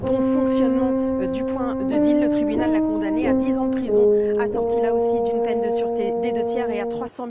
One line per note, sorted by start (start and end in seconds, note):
0.02 1.91 C4
1.91 2.55 D4
2.57 3.21 D#4
3.24 3.86 C4
3.86 4.50 G#3
4.53 7.09 A#3